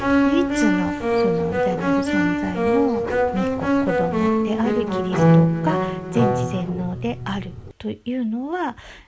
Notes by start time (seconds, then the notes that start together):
0.00 C#4
0.49 D4
1.00 A#3
1.51 B3
1.81 C#4
2.05 D4
2.54 A#3
3.10 B3
3.35 C4
3.61 C#4
3.87 B3
4.12 A3
4.65 G#3
4.88 F#3
5.16 E3
5.67 F#3
6.16 B2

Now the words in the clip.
唯一のその偉大なる存在の御子子供であるキリストが全知全能であるというのは、